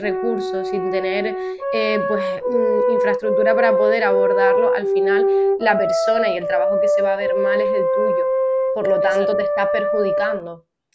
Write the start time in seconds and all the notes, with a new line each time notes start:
0.01 F#4
1.58 C#5
2.41 B4
3.22 C5
3.99 B4
4.79 G4
5.60 E5
6.40 D5
7.20 C5
8.80 D5